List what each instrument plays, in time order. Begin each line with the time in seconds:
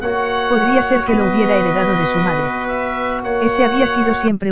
0.00 tuba A#3, trombone F#4, trumpet C#5, oboe F#5
1.06 tuba B3, trumpet B4, oboe D#5
2.67 oboe E5
3.23 tuba A#3, trumpet C#5, oboe F#5